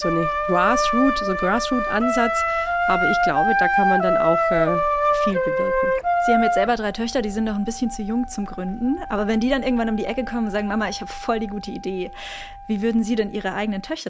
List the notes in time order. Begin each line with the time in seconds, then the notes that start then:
0.01 D5
2.00 E5
2.66 F5
3.33 G5
3.99 E5
4.65 D5
5.34 C5
6.02 F5
6.66 G5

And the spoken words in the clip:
so eine Grassroot, so ein Grassroot-Ansatz, aber ich glaube, da kann man dann auch äh, viel bewirken. Sie haben jetzt selber drei Töchter, die sind noch ein bisschen zu jung zum Gründen. Aber wenn die dann irgendwann um die Ecke kommen und sagen, Mama, ich habe voll die gute Idee, wie würden Sie denn Ihre eigenen Töchter